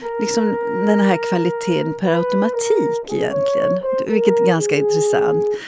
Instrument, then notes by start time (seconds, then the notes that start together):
horn
0.01 A#4
2.04 B4
2.53 A#4
3.08 G#4
3.30 C#5
3.81 C5
4.07 A#4
4.56 G#4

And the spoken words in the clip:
liksom den här kvaliteten per automatik egentligen. Vilket är ganska intressant.